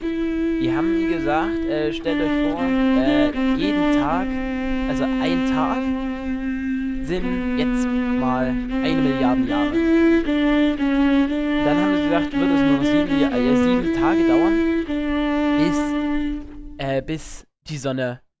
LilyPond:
\new Staff \with { instrumentName = "viola" } { \time 4/4 \tempo 4 = 117 e'1 | d'4 c'4 d'8 c'8 d'4 | c'1~ | c'2 b2~ |
b4 c'4. d'8 e'4 | d'4 cis'4 d'2 | cis'4 d'8 cis'8 b4 e'4~ | e'4 d'2. | }